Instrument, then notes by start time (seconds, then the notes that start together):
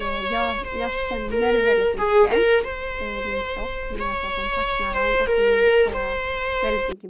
viola
0.00 C#5
0.64 C5
1.31 A#4
1.97 G#4
2.31 A#4
2.63 C5
3.99 C#5
4.94 C5
5.26 A#4
5.93 C5